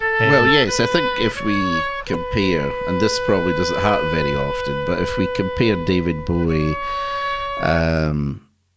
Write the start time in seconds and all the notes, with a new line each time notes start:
0.00 A4
0.66 B4
1.35 C#5
2.07 B4
6.48 C#5